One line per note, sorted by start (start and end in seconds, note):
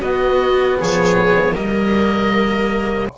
0.00 0.78 B3
0.00 1.55 B3
0.00 0.77 F#4
0.00 0.77 D#5
0.79 1.54 F3
0.79 1.54 G#4
0.79 1.54 C#5
1.54 3.08 G3
1.54 3.09 A#3
1.54 3.08 A#4
1.54 3.08 D#5